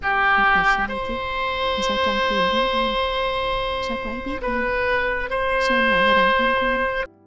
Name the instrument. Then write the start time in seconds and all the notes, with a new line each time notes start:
oboe
0.02 G4
0.88 C5
4.41 B4
5.29 C5